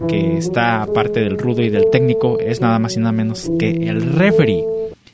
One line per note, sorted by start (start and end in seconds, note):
0.00 0.43 E3
0.43 0.86 F#3
0.86 1.71 G#3
1.73 2.57 A3
2.57 3.43 F#3
3.44 4.26 E3
4.26 4.91 A3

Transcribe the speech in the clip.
que está aparte del rudo y del técnico es nada más y nada menos que el referee.